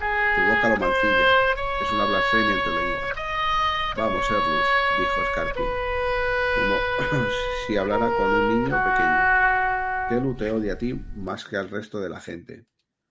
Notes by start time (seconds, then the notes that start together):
0.00 G#4
0.81 C5
1.56 C#5
3.16 D#5
3.96 C#5
5.55 B4
7.91 A#4
8.70 F#4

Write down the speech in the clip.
Tu boca lo mancilla. Es una blasfemia en tu lengua. Vamos, Erlus, dijo Scarpi, como si hablara con un niño pequeño. Telu te odia a ti más que al resto de la gente,